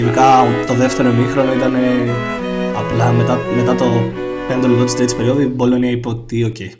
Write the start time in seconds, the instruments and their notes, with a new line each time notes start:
0.00 cello C#4, viola E4, violin G#4 E5
0.32 cello B3, viola D#4
0.67 cello A#3, viola C#4, violin F#4
1.37 cello B3, viola D#4, violin D#5
1.73 cello A#3, viola C#4
2.05 cello G#3, viola B3, violin B4 E5
2.39 cello F#3, violin D#5
2.73 cello E3, viola G#4, violin C#5
3.43 cello F#3, viola F#4, violin A#4
3.78 viola E4
4.12 cello B2, viola D4, violin F#4 B4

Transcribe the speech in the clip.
Ειδικά το δεύτερο ημίχρονο ήταν Απλά μετά, μετά το πέμπτο λεπτό της τρίτης περίοδου η Μπολόνια είπε ότι οκ,